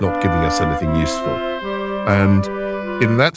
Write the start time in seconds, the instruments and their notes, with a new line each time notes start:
0.00 bassoon B3, clarinet D4, oboe D5, flute F5
0.80 bassoon C4, clarinet E4, oboe C5, flute E5
1.19 clarinet F4
1.60 bassoon G3, clarinet G4, flute D5
2.03 clarinet D4
2.40 clarinet G4, oboe B4
2.82 clarinet F4